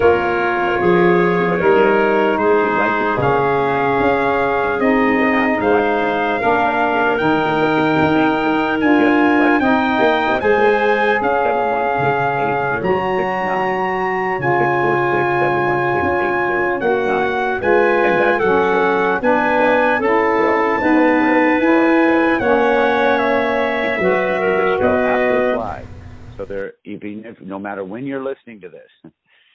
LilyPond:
<<
  \new Staff \with { instrumentName = "trumpet" } { \time 4/4 \tempo 4 = 75 cis''2. c''4 | f''2 dis''4 f''4~ | f''4 g''2 gis''4 | g''4 gis''4 f''2 |
ais''2 gis''2~ | gis''4 fis''4 gis''4 fis''4 | gis''4 a''2 gis''4 | fis''4 e''2 dis''4 | }
  \new Staff \with { instrumentName = "clarinet" } { \time 4/4 ais'4 gis'4 ais'4 gis'4~ | gis'2. c''4 | ais'1 | dis''4 c''4 cis''2~ |
cis''1~ | cis''2 b'4 a'4 | b'4 a'4 b'2 | cis''2 b'8 ais'8 b'4 | }
  \new Staff \with { instrumentName = "saxophone" } { \time 4/4 f'2 dis'2 | cis'2 dis'2 | d'4 dis'2 f'4 | dis'4 gis'2. |
fis'2 f'2~ | f'4 fis'4 f'4 cis'4 | d'4 e'4 b4 e'4 | cis'2 fis'2 | }
  \new Staff \with { instrumentName = "tuba" } { \time 4/4 ais4 f4 g4 gis4 | cis4 cis'4 c'4 gis4 | ais4 dis4 dis'4 d'4 | c'8 ais8 gis4 cis'4 cis4 |
fis2 cis2 | cis'4 ais4 gis4 fis4 | b4 cis'4 dis'4 e'4 | ais2 fis4 b4 | }
>>